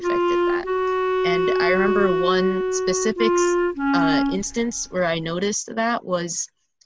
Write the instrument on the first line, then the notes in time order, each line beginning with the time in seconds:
clarinet
0.00 F4
0.63 F#4
3.15 F4
3.74 C#4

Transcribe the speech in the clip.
affected that. And I remember one specific uh, instance where I noticed that was